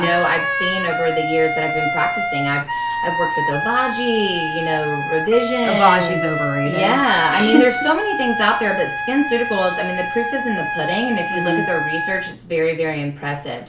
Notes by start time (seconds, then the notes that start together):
0.00 C#5
0.89 F5
2.67 A#5
3.52 G#5
5.30 E5
7.06 F#5
7.96 G#5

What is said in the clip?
you know I've seen over the years that I've been practicing. I've I've worked with Obagi, you know, Revision. Obagi's overrated. Yeah, I mean, there's so many things out there, but SkinCeuticals, I mean, the proof is in the pudding, and if you mm-hmm. look at their research, it's very, very impressive.